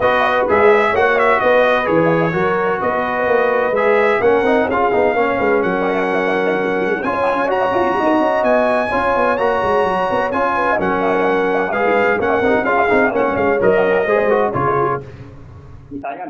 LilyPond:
<<
  \new Staff \with { instrumentName = "trumpet" } { \time 4/4 \tempo 4 = 128 dis''4 e''4 fis''8 e''8 dis''4 | cis''2 dis''2 | e''4 fis''4 f''2 | fis''2. gis''4 |
ais''2 gis''2 | ais''2 gis''4 fis''4~ | fis''4 f''4 fis''4 f''4 | fis''8 f''8 dis''2 cis''4 | }
  \new Staff \with { instrumentName = "horn" } { \time 4/4 b'2 cis''4 b'4~ | b'4 ais'4 b'2~ | b'4 ais'4 gis'4 cis''8 b'8 | ais'2. cis''4~ |
cis''4 dis''2 cis''4~ | cis''2~ cis''8 b'8 ais'4~ | ais'4 b'4 ais'4 gis'4 | cis''2 c''4 gis'4 | }
  \new Staff \with { instrumentName = "trombone" } { \time 4/4 fis'4 gis'4 fis'2 | gis'4 fis'2. | gis'4 cis'8 dis'8 f'8 dis'8 cis'4~ | cis'2. f'4 |
fis'2. f'4 | fis'2 f'4 cis'4~ | cis'4 gis'4 cis'8 dis'8 f'8 dis'8 | cis'4 ais'4 gis'8 fis'8 f'4 | }
  \new Staff \with { instrumentName = "tuba" } { \time 4/4 b4 gis4 ais4 b4 | e4 fis4 b4 ais4 | gis4 ais8 c'8 cis'8 b8 ais8 gis8 | fis2. cis'4 |
fis'8 f'8 dis'8 cis'8 b4 cis'8 b8 | ais8 gis8 fis8 b8 cis'4 fis4~ | fis4 gis4 ais8 c'8 cis'8 c'8 | ais8 gis8 fis4 gis4 cis4 | }
>>